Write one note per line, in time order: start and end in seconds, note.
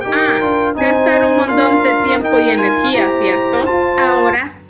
0.00 0.41 D#4
0.00 0.39 G4
0.00 0.77 A#4
0.00 0.72 G5
0.40 0.77 D4
0.40 0.75 F4
0.75 1.49 C4
0.75 1.47 D#4
0.75 1.47 C5
0.75 1.48 G#5
1.47 2.19 D4
1.47 2.19 F4
1.47 2.92 A#4
1.47 2.20 F5
2.19 2.91 D#4
2.19 2.56 D#4
2.19 2.57 G5
2.57 2.93 F4
2.57 2.92 G#5
2.92 3.66 E4
2.92 3.65 G4
2.92 4.36 C5
2.92 3.65 A#5
3.65 4.36 F4
3.65 4.36 A5